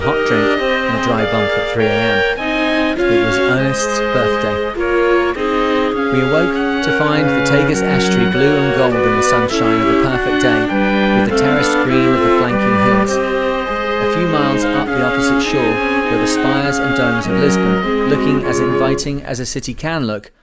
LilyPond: <<
  \new Staff \with { instrumentName = "oboe" } { \time 4/4 \tempo 4 = 101 dis''2 f''4 g''4 | gis''4 f''4 dis''2 | cis''4 dis''4 f''4 fis''4 | f''4 fis''2 d''4 |
e''4 fis''4 g''4 f''4 | e''4 d''4 dis''2~ | dis''8 f''16 fis''16 f''4 gis''4. fis''8 | f''4 dis''2 cis''4 | }
  \new Staff \with { instrumentName = "clarinet" } { \time 4/4 ais'4 c''4 d''4 cis''4 | dis''4 cis''4 c''2 | ais'4 gis'2~ gis'8 ais'8 | b'4 ais'4 cis''4 b'4 |
a'8 g'8 fis'4 b'4 a'4 | g'8 a'8 b'4 c''2~ | c''4 gis'2.~ | gis'4 ais'4 gis'8 fis'8 f'4 | }
  \new Staff \with { instrumentName = "viola" } { \time 4/4 g'4. gis'4. ais'4 | dis'4 f'8 fis'8 gis'2 | f'4 dis'4 cis'2~ | cis'2 fis'2 |
e'4 d'2 c'8 d'8 | e'8 f'8 g'2 gis'4 | dis'4 cis'4 dis'8 cis'8 dis'4 | cis'2 c'4 gis4 | }
  \new Staff \with { instrumentName = "cello" } { \time 4/4 dis'8 d'8 c'4 ais2 | c'4 cis'4 gis2 | ais4 c'4 cis'2 | cis4 fis4 ais4 b4 |
cis'4 d'4 g4 a8 b8 | c'4 g4 c'4 gis4~ | gis4 cis'4 c'2 | cis'4 fis4 gis4 cis4 | }
>>